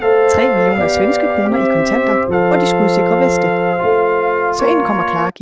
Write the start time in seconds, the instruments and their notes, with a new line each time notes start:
0.00 tuba A3, trombone A4, horn C5, trumpet F5
0.76 tuba B3, trombone G4, horn D5
1.48 tuba C4, trumpet E5
1.56 horn C5
2.27 tuba F3, trombone A4, trumpet F5
3.78 tuba A3, trombone F4
4.57 tuba A#3, horn A#4, trumpet C#5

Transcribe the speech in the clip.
3 millioner svenske kroner i kontanter og de skudsikre veste. Så ind kommer Clark